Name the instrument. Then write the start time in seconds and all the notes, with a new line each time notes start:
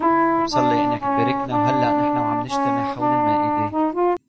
saxophone
0.00 E4
0.49 D4
0.98 C#4
1.48 D4
2.46 C#4
2.97 D4
3.70 D#4
3.92 F4